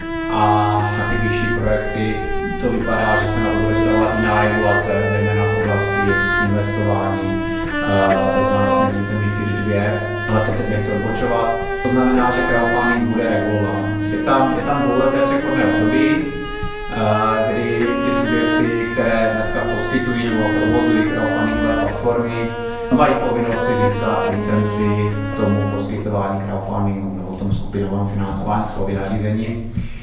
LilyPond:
\new Staff \with { instrumentName = "cello" } { \time 4/4 \tempo 4 = 74 e'4 f'4 g'4. f'8 | e'4 f'4 a'4 g'8 f'8 | e'4. d'8 c'4 f'4~ | f'4 g'2 f'4 |
dis'2 cis'4 dis'4 | gis'2 cis'8 dis'8 f'4~ | f'4 dis'4 d'4 ais4~ | ais4 b8 ais8 gis4 cis'4 | }